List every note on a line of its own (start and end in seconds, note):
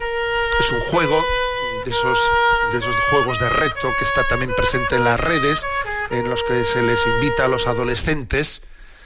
0.00 0.92 A#4
0.92 1.85 B4
1.90 2.80 A#4
2.80 3.27 C#5
3.27 3.74 D#5
3.75 4.45 C#5
4.48 4.71 B4
4.71 4.90 C#5
4.90 5.14 A#4
5.17 5.61 D#5
5.61 5.84 C#5
5.84 6.08 G#4
6.10 7.97 A#4